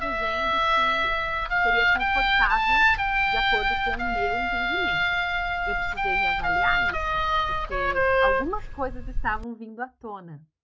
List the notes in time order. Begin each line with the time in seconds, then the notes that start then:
0.00 E5
1.49 F5
1.99 G5
2.48 A5
2.98 G5
3.98 F5
5.96 G5
6.43 F5
6.92 D#5
7.70 C#5
7.94 C5